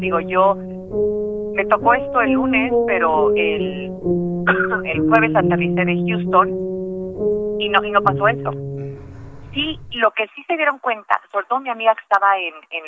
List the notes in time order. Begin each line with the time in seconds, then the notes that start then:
0.00 F#3
0.91 G#3
1.82 C#4
2.23 C4
2.67 A#3
3.14 G#3
3.57 F#3
4.04 F3
4.47 F#3
4.93 D#3
5.39 F3
6.25 F#3
7.18 G#3
8.04 C#3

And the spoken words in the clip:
Digo, yo me tocó esto el lunes, pero el, el jueves aterricé de Houston y no y no pasó eso. Sí, lo que sí se dieron cuenta, sobre todo mi amiga que estaba en en